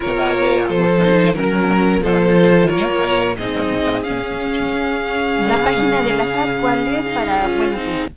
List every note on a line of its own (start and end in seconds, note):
0.00 0.69 A#3
0.00 0.98 F4
0.00 0.65 A#4
0.00 0.68 C#5
0.68 1.35 F3
0.68 1.35 A4
0.68 1.34 C5
0.98 1.32 D#4
1.34 1.99 F#3
1.34 2.02 C#4
1.34 2.01 A#4
1.34 2.03 A#4
1.99 2.67 F3
1.99 3.37 F4
1.99 2.68 A4
1.99 2.68 C5
2.68 3.37 A#3
2.68 3.36 A#4
2.68 3.36 C#5
3.37 4.04 C4
3.37 4.04 D#4
3.37 8.08 G#4
3.37 4.03 D#5
4.03 7.06 C#4
4.03 5.38 C#4
4.03 8.07 F5
5.38 7.39 C#3
7.06 7.39 D#4
7.39 7.73 C#4
7.39 7.75 F4
7.74 8.07 C4
7.74 8.08 D#4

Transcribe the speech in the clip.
que va de agosto a diciembre se hacen aproximadamente en junio, ahí en nuestras instalaciones en Xochimilco. La ah, página pues, de la FAD, ¿cuál es para, bueno, pues